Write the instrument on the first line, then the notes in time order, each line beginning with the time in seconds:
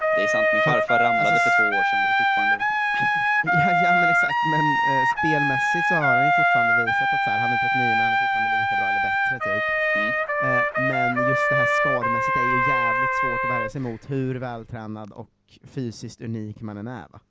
trumpet
0.00 D#5
0.88 F5
1.71 G5
2.59 G#5
3.46 F5
4.29 A#5
5.16 G#5
6.01 F5
6.86 G5
9.40 D#5
10.27 D5
10.74 D#5
10.92 F5
11.15 D5
12.01 C5